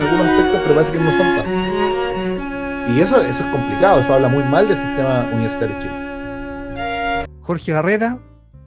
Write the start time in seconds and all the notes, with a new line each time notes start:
0.00 D#4 F#4 A#4 F#5
0.27 B4
0.46 A#3 C#5
0.95 C#4 F4 G#5
1.44 F#3 F#4 A#5
1.68 G#3
1.91 A#3
2.15 F#3
2.36 C#4 F4 G#5
6.75 A#4 F5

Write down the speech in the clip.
algunos aspectos, pero parece que no son tanto. Y eso, eso es complicado, eso habla muy mal del sistema universitario chileno. Jorge Barrera,